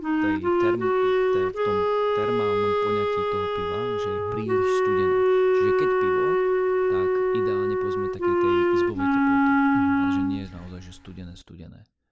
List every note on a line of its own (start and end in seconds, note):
0.00 0.37 D#4
0.41 0.77 F4
0.77 1.51 F#4
1.53 4.45 G#4
4.45 8.16 F#4
8.19 8.93 F4
8.94 10.42 C#4